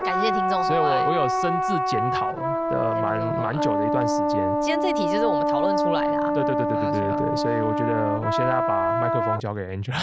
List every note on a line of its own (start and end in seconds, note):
0.00 2.35 F#4
2.35 3.53 E4
3.53 8.21 D4
8.21 9.39 E4